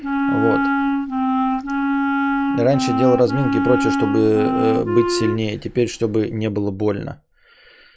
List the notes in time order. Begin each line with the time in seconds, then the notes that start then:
0.00 C#4
1.07 C4
1.62 C#4
2.68 C4
3.25 C#4
4.31 C4
4.83 F4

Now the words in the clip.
Вот. Раньше делал разминки и прочее, чтобы э, быть сильнее. Теперь, чтобы не было больно.